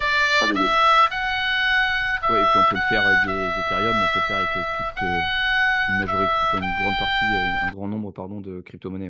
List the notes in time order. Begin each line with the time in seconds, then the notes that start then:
0.00 D5
0.55 E5
1.10 F#5
2.22 E5
2.74 F#5
3.27 E5
4.95 F#5
6.07 E5
6.61 G5